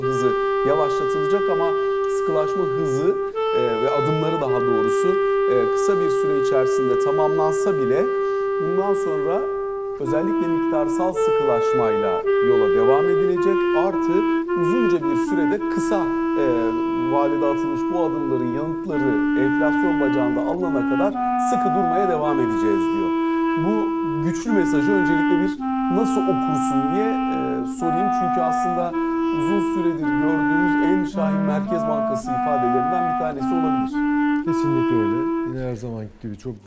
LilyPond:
\new Staff \with { instrumentName = "clarinet" } { \time 4/4 \tempo 4 = 54 g'2. a'4 | g'1~ | g'4 e'4 a'4 g'4 | f'8 e'8 f'8 e'16 d'16 e'2~ |
e'4 d'4. cis'8 b4 | e'2 d'4 c'4~ | c'4 b4 e'4 d'4 | g8 a8 b4 c'8 d'8 e'4 | }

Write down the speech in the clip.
hızı yavaşlatılacak ama sıkılaşma hızı e, ve adımları daha doğrusu e, kısa bir süre içerisinde tamamlansa bile bundan sonra özellikle miktarsal sıkılaşmayla yola devam edilecek. Artı uzunca bir sürede kısa e, vadede atılmış bu adımların yanıtları enflasyon bacağında alınana kadar sıkı durmaya devam edeceğiz diyor. Bu güçlü mesajı öncelikle bir nasıl okursun diye e, sorayım. Çünkü aslında uzun süredir gördüğümüz en şahin Merkez Bankası ifadelerinden bir tanesi olabilir. Kesinlikle öyle. Yine her zamanki gibi çok